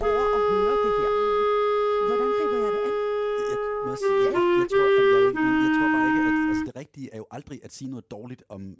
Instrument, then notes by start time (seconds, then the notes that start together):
clarinet
0.01 G#4
4.00 G4
4.32 F4
4.69 G4
5.32 D#4